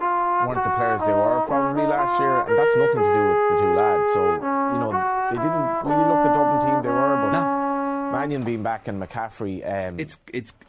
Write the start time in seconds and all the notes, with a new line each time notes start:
0.00 F4
0.55 F#4
0.99 D#4
1.50 C#4
1.75 D#4
1.97 F4
2.47 A#4
2.96 G#4
4.40 C#4
4.91 F#4
5.36 E4
5.88 D4
6.84 C#4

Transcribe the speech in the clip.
weren't the players they were probably last year, and that's nothing to do with the two lads. So you know they didn't really look the Dublin team they were, but No. Mannion being back and McCaffrey, um, It's it's